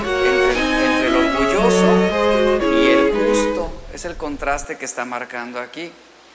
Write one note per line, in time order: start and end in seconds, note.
0.00 0.55 A#3
0.00 0.54 F#4
0.00 0.51 C#5
0.00 0.54 F#5
0.54 1.04 C4
0.54 1.05 D#4
0.54 1.32 D#5
0.54 1.05 G#5
1.04 1.55 C#4
1.04 1.31 E4
1.04 1.57 E5
1.32 1.57 G#4
1.32 2.10 C#5
1.57 2.08 F#3
1.57 2.10 A4
1.57 2.59 D#5
2.09 2.60 G#3
2.09 2.34 G#4
2.09 2.59 C5
2.34 2.60 F#4
2.59 3.10 C#4
2.59 3.11 E4
2.59 3.62 G#4
2.59 3.10 C#5
3.10 3.62 G#3
3.10 3.64 D#4
3.10 3.65 B4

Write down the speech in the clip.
Entre el, entre el orgulloso y el justo. Es el contraste que está marcando aquí.